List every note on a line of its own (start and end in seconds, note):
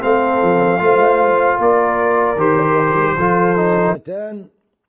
0.00 0.42 A3
0.00 0.78 C4
0.00 0.81 A4
0.00 1.60 F5
0.42 0.79 F3
0.78 1.58 A3
0.78 2.36 F4
0.78 1.56 C5
1.56 2.36 A#3
1.56 3.14 A#4
1.56 2.40 D5
2.36 3.14 D#3
2.36 3.16 G4
2.36 3.95 C5
3.17 3.95 F3
3.17 3.56 F4
3.17 3.95 A4
3.56 3.95 D#4